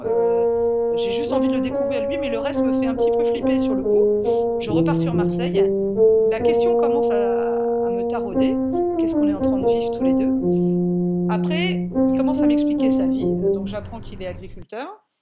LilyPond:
\new Staff \with { instrumentName = "tuba" } { \time 4/4 \tempo 4 = 141 ais2. c'4 | cis'2 c'4 ais4 | c'4 gis4 ais4 e4 | f4 g4 a4 ais4~ |
ais2.~ ais8 c'8~ | c'8 f'8 e'8 d'8 c'8 ais4 c'8~ | c'8 f2.~ f8 | c'4 d'4 c'4 f8 g8 | }